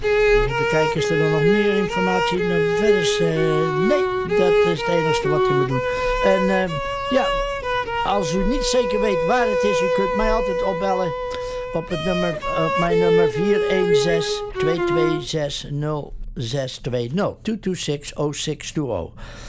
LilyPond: \new Staff \with { instrumentName = "violin" } { \time 4/4 \tempo 4 = 126 gis'4 ais'4 gis'2 | ais'4 gis'2 fis'4~ | fis'4 gis'4 ais'4 fis'4 | b'2 cis''2 |
b'8 ais'8 b'2.~ | b'1~ | b'4 dis''4 cis''4 a'4 | gis'2~ gis'8 fis'8 f'4 | }